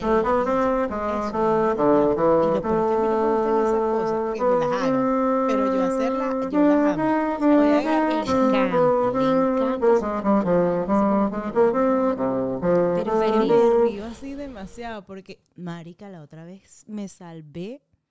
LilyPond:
\new Staff \with { instrumentName = "bassoon" } { \time 4/4 \tempo 4 = 138 a8 b8 c'4 gis4 a4 | d4 e4 a2~ | a2 b4 c'4~ | c'2. d'4 |
dis'4 d'4 dis'4 c'4 | b4 c'4. ais8 gis8 g8 | f4 g4 gis8 ais8 c'4 | c4 f4 a4 ais4 | }